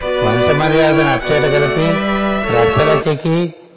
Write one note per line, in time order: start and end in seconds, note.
0.00 0.60 B3
0.00 0.61 F#4
0.00 0.90 B4
0.00 0.60 D5
0.60 1.20 E4
0.60 1.21 E4
0.60 1.19 G5
0.91 1.21 C#5
1.19 1.51 B3
1.19 1.81 F#4
1.19 2.42 D5
1.19 1.80 F#5
1.53 1.82 A3
1.80 2.42 G3
1.80 2.42 B4
1.80 3.01 E5
2.42 3.03 A3
2.42 2.73 A4
2.42 3.03 C#5
2.73 3.03 G4